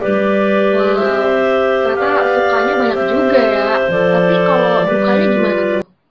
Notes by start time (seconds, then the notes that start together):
0.00 G3 G4 B4 D5
0.95 C5 E5
1.03 C4
1.95 B3 D5 F5
2.91 C4 C5 E5
3.88 F3 A4 D5
4.85 G3 G4 B4
5.35 F4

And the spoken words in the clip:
sih wow ternyata sukanya banyak juga ya. Tapi kalau dukanya gimana tuh?